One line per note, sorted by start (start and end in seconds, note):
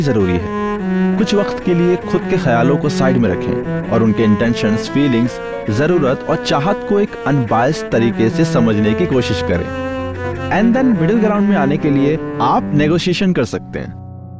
0.01 0.20 B3
0.20 0.39 A#3
0.39 0.79 G#3
0.79 1.20 F#3
1.21 1.62 B3
1.62 2.02 A#3
2.02 2.22 G#3
2.22 2.42 F#3
2.42 2.83 E3
2.84 3.23 F#3
3.23 3.63 B2
3.64 3.84 E3
3.86 4.06 F#3
4.06 4.47 G#3
4.47 4.85 A3
4.85 5.25 E4
5.25 5.66 A#3
5.67 5.87 G#3
5.87 6.07 F#3
6.09 7.07 B3
7.07 7.48 A#3
7.49 7.70 B3
7.70 7.91 A3
7.93 8.14 G3
8.14 8.31 F#3
8.31 8.71 E3
8.71 9.11 A3
9.14 9.54 B3
9.54 10.14 C4
10.16 10.36 B3
10.36 10.54 C4
10.54 10.74 F#3
10.77 10.94 D3
10.94 11.14 E3
11.14 11.34 F#3
11.36 11.77 G3
11.77 12.14 C3
12.14 12.54 D3
12.57 12.97 G2